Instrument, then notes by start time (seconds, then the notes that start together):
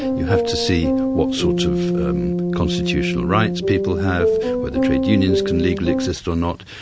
tuba
0.00 C4
0.27 A#3
0.82 C4
1.39 F3
3.61 G3
4.18 A3
4.42 B3
4.74 C4
5.27 G3
5.85 C4